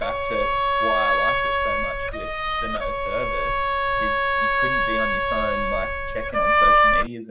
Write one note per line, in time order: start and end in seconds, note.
0.00 2.11 C#5
2.11 2.79 D#5
2.79 6.32 C#5
6.33 7.03 D5